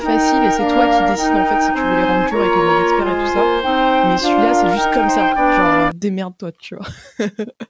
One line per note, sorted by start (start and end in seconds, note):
0.00 0.58 D#4
0.00 0.60 D#4
0.00 1.73 A#4
0.00 0.58 G5
0.58 1.17 A#3
0.58 1.15 D4
0.58 1.16 F5
1.15 1.73 D#4
1.15 2.33 D#4
1.15 1.74 G5
1.74 2.31 C4
1.74 2.30 C5
1.74 2.31 G#5
2.30 3.01 A#3
2.30 3.61 F4
2.30 3.02 C#5
2.30 3.03 A#5
3.01 3.30 G#3
3.01 4.48 C5
3.01 3.61 G#5
3.34 3.63 A#3
3.61 4.21 C4
3.61 4.19 D#4
3.61 4.20 G5
4.19 4.75 D4
4.19 4.77 F4
4.19 4.75 F5
4.48 5.06 A#4
4.75 5.33 D#4
4.75 5.35 D#4
4.75 5.62 G5
5.07 5.35 C5
5.35 5.91 B3
5.35 5.91 D4
5.35 5.91 D5
5.62 5.91 F5